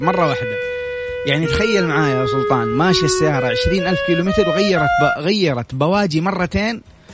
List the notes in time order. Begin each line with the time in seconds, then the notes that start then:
0.01 B4
1.42 A#4
1.89 G#4
2.83 F#4
3.32 B4
3.77 C#5
4.25 D#5
4.73 F5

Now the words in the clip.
مرة واحدة. يعني تخيل معايا يا سلطان ماشية السيارة عشرين ألف كيلو متر وغيرت ب... غيرت بواجي مرتين